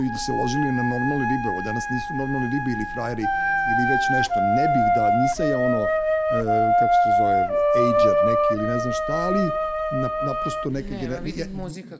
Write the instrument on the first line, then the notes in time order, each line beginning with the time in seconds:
flute
0.00 G#5
3.20 G5
4.29 F5
5.36 D#5
6.45 F5
7.48 D5
8.55 D#5